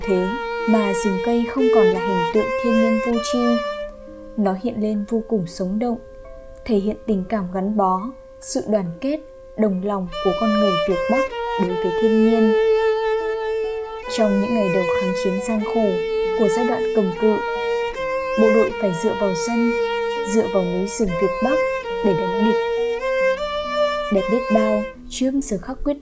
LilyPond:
\new Staff \with { instrumentName = "violin" } { \time 4/4 \tempo 4 = 77 ais'2 a'8 ais'8 c''4 | d''4 c''2.~ | c''1~ | c''4 d''4 c''8 ais'8 a'4~ |
a'2 b'2 | a'2 ais'4 c''4 | ais'2. c''4 | ais'4. c''8 d''4 c''4 | }